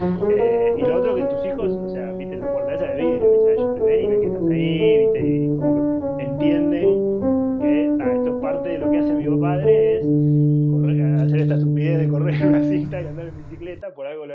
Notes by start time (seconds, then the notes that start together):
0.00 F#3
0.20 G#3
0.39 A#3
0.80 B3
1.19 C#4
1.61 F#3
2.41 C#4
2.99 B3
3.19 A3
3.56 B3
3.79 A3
4.02 G#3
4.23 F#3
4.40 E3
4.79 A3
5.19 D3
5.60 D4
6.00 C#4
6.38 D4
6.80 G3
7.21 C4
7.60 D4
8.03 B3
8.41 C#4
8.81 D4
9.21 D3
9.62 A3
10.00 D3
12.40 D4